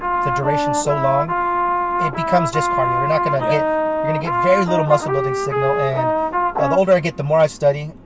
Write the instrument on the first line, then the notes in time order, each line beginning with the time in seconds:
trombone
0.00 F4
0.43 D4
0.88 E4
1.28 F4
2.13 E4
2.53 F4
3.40 D#4
4.25 F4
4.67 D#4
4.89 F4
5.01 D#4
5.07 G4
5.50 G#4
5.95 D#4
6.32 F4
6.59 C#4